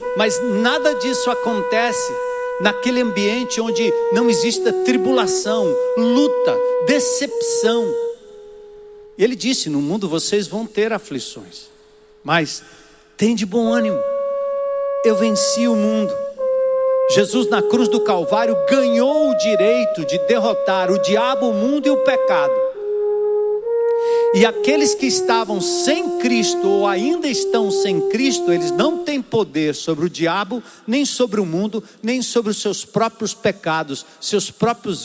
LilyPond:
\new Staff \with { instrumentName = "horn" } { \time 4/4 \tempo 4 = 66 b'1 | ais'4 fis'4 b'2 | ais'4 gis'2.~ | gis'2. cis''4~ |
cis''2 c''4 gis'4 | cis''4 dis''4 cis''2 | c''4 gis'4 ais'4 gis'8 fis'8 | f'2 g'4 f'4 | }